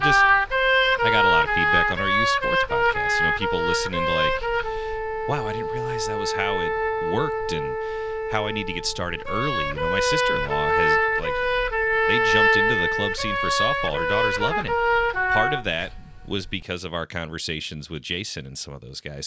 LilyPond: \new Staff \with { instrumentName = "oboe" } { \time 4/4 \tempo 4 = 123 g'4 c''4 ais'4 gis'4 | cis''4 c''8 ais'8 gis'4 ais'4 | c''4 ais'8 a'2~ a'8~ | a'1~ |
a'2. cis''4 | b'4. a'4. b'4 | a'2. cis''4~ | cis''8 b'4 ais'16 gis'16 ais'4 fis'4 | }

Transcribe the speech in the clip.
just I got a lot of feedback on our youth sports podcast. You know, people listening to like, wow, I didn't realize that was how it worked and how I need to get started early. You know, my sister in law has like, they jumped into the club scene for softball. Her daughter's loving it. Part of that was because of our conversations with Jason and some of those guys.